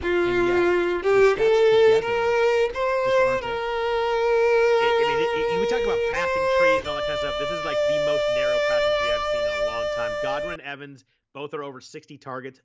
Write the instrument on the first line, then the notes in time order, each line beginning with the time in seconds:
violin
0.02 F4
1.02 G4
1.38 A4
2.01 A#4
2.74 C5
3.41 A#4
6.13 C5
6.84 D5